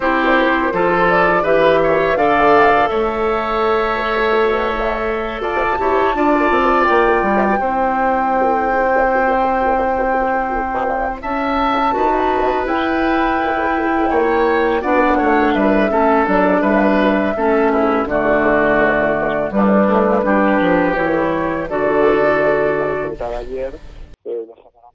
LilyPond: <<
  \new Staff \with { instrumentName = "flute" } { \time 4/4 \tempo 4 = 83 c''4. d''8 e''4 f''4 | e''2.~ e''8 a''8~ | a''4. g''2~ g''8~ | g''2.~ g''8 a''8~ |
a''4. g''2~ g''8~ | g''8 fis''4 e''4 d''8 e''4~ | e''4 d''2 b'4~ | b'4 cis''4 d''2 | }
  \new Staff \with { instrumentName = "oboe" } { \time 4/4 g'4 a'4 b'8 cis''8 d''4 | cis''2.~ cis''8 d''8 | cis''8 d''2 c''4.~ | c''2.~ c''8 e''8~ |
e''8 b'2. cis''8~ | cis''8 d''8 cis''8 b'8 a'4 b'4 | a'8 e'8 fis'2 d'4 | g'2 a'2 | }
  \new Staff \with { instrumentName = "clarinet" } { \time 4/4 e'4 f'4 g'4 a'4~ | a'1 | g'8 f'2 e'4.~ | e'1~ |
e'8 fis'4 e'2~ e'8~ | e'8 d'4. cis'8 d'4. | cis'4 a2 g4 | d'4 e'4 fis'2 | }
  \new Staff \with { instrumentName = "bassoon" } { \time 4/4 c'4 f4 e4 d4 | a2.~ a8 f'8 | e'8 d'8 c'8 ais8 g8 c'4.~ | c'2.~ c'8 cis'8~ |
cis'8 dis'4 e'2 ais8~ | ais8 b8 a8 g8 a8 fis8 g4 | a4 d2 g8 a8 | g8 f8 e4 d2 | }
>>